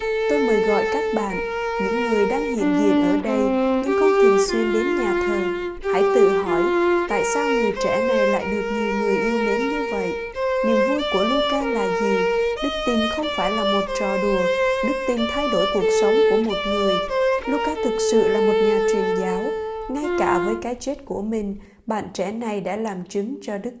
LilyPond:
\new Staff \with { instrumentName = "violin" } { \time 4/4 \tempo 4 = 93 a'2 ais'2 | d'4 c'4 g'4 f'4~ | f'4 g'4 f'4 ais'4 | c''4 ais'2. |
c''4 d''4 ais'4. dis''8~ | dis''8 d''4 c''2 d''8~ | d''8 a'4 d''4 c''8 ais'8 a'8~ | a'2. f'4 | }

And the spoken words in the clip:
Tôi mời gọi các bạn, những người đang hiện diện ở đây nhưng không thường xuyên đến nhà thờ, hãy tự hỏi tại sao người trẻ này lại được nhiều người yêu mến như vậy. Niềm vui của Luca là gì? Đức tin không phải là một trò đùa, đức tin thay đổi cuộc sống của một người. Luca thực sự là một nhà truyền giáo, ngay cả với cái chết của mình, bạn trẻ này đã làm chứng cho đức